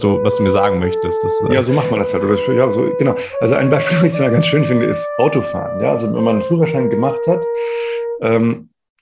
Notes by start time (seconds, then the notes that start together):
0.00 B4
0.80 A4
1.66 B4
3.30 C#5
4.11 D5
6.16 C5
6.59 A#4